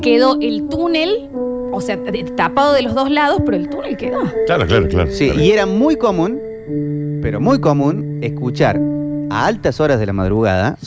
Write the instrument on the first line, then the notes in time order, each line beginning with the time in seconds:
tuba
0.00 D4
0.66 C#4
1.33 B3
2.71 C#4
3.34 D4
3.66 C#4
4.02 B3
4.32 A3
4.69 G3
5.35 A3
6.66 D3
8.70 D4